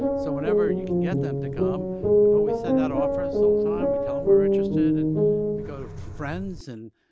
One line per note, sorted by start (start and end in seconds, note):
0.00 0.44 C#4
0.44 0.67 G#3
0.67 0.88 F#3
0.88 1.11 F3
1.11 1.55 C#3
1.57 2.02 F#3
2.03 2.46 G#3
2.46 2.67 A#3
2.67 2.89 C4
2.94 3.33 C#4
3.33 3.77 G#3
3.79 4.24 C#4
4.25 4.70 G3
4.70 5.15 D#3
5.15 5.59 G#3